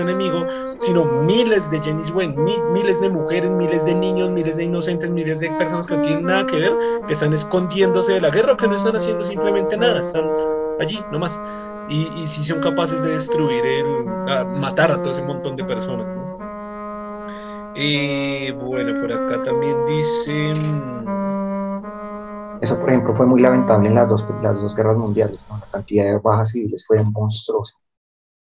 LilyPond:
\new Staff \with { instrumentName = "bassoon" } { \time 4/4 \tempo 4 = 77 c'4 ais4 gis4 ais4 | dis2. dis'8 d'8 | c'8 ais8 gis4 ais8 gis8 g8 f8 | dis8 f8 dis4 gis2 |
cis'8 c'8 ais4 fis4 f4 | fis4 gis2 cis4 | cis'8 c'8 ais4 gis4 g4 | gis4 f4 g4 gis4 | }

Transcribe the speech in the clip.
enemigo, sino miles de Jenny Wade, mi, miles de mujeres, miles de niños, miles de inocentes, miles de personas que no tienen nada que ver, que están escondiéndose de la guerra o que no están haciendo simplemente nada, están allí nomás y, y si son capaces de destruir el, uh, matar a todo ese montón de personas, ¿no? Eh, bueno, por acá también dicen... Eso, por ejemplo, fue muy lamentable en las dos, las dos guerras mundiales, ¿no? La cantidad de bajas civiles fue monstruosa.